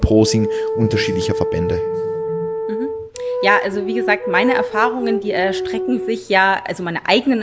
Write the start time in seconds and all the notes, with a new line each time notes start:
0.00 A4
3.14 B4
3.67 F#4
4.20 B4
4.70 A4
4.98 G4
5.21 F#4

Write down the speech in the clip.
Prosing unterschiedlicher Verbände. Mhm. Ja, also wie gesagt, meine Erfahrungen, die erstrecken sich ja, also meine eigenen